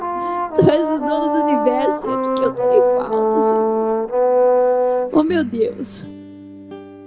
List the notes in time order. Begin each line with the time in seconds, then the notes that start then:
0.00 F4
0.50 D#4
0.98 D4
2.04 C4
2.53 B3
3.06 A3
4.08 B3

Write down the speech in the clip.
Tu és o dono do universo, Senhor, de que eu terei falta, Senhor. Oh meu Deus.